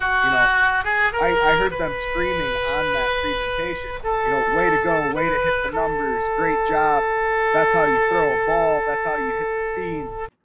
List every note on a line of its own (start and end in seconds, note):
0.00 0.84 F#4
0.84 1.12 G#4
1.12 1.69 A#4
1.71 3.99 B4
4.03 5.15 A4
5.15 5.72 B4
5.72 10.29 A4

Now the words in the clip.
you know, I, I heard them screaming on that presentation. You know, way to go, way to hit the numbers, great job. That's how you throw a ball. That's how you hit the seam.